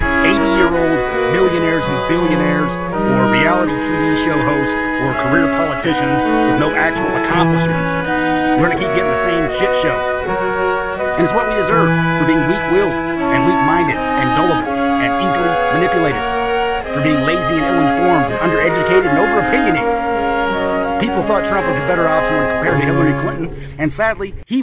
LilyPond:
<<
  \new Staff \with { instrumentName = "flute" } { \time 4/4 \tempo 4 = 82 cis''4 dis''2 cis''4 | dis''4 b'2 e''4 | fis''4 gis''2 fis''4 | e''4 dis''4 cis''4 dis''4 |
gis''2 a''4 gis''4 | f''2 fis''4 dis''4 | f''4 dis''4 f''2 | dis''8 f''16 fis''16 dis''8 cis''8 dis''4 cis''4 | }
  \new Staff \with { instrumentName = "oboe" } { \time 4/4 gis'8 ais'8 b'2. | ais'4 gis'2. | b'4. a'8 b'2 | cis''4 b'4 ais'4 b'4~ |
b'2 cis''4 dis''4 | cis''2. dis''4~ | dis''8 cis''8 c''8 ais'8 gis'4 ais'4~ | ais'4 gis'2. | }
  \new Staff \with { instrumentName = "cello" } { \time 4/4 e'4 fis'4 gis'2 | dis'2. cis'4 | dis'4 e'4. cis'8 dis'8. e'16 | fis'1 |
e'2. dis'4 | gis'2 ais'4 gis'4~ | gis'4. fis'8 f'8 dis'8 cis'4~ | cis'4. c'16 ais16 c'4 f'4 | }
  \new Staff \with { instrumentName = "double bass" } { \time 4/4 cis'4 b8 ais8 gis8 fis8 f4 | g4 gis2 cis'4 | b8 a8 gis8 fis8 e4 b4 | ais4 b4 fis4 b4 |
e4 e'4 cis'4 c'4 | cis'4 b4 ais4 c'4 | cis'4 gis4 cis'8 c'8 ais8 gis8 | fis4 gis2 cis4 | }
>>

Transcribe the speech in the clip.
80 year old millionaires and billionaires or reality TV show hosts or career politicians with no actual accomplishments. We're going to keep getting the same shit show. And it's what we deserve for being weak willed and weak minded and gullible and easily manipulated, for being lazy and ill informed and undereducated and over opinionated. People thought Trump was the better option when compared to Hillary Clinton, and sadly, he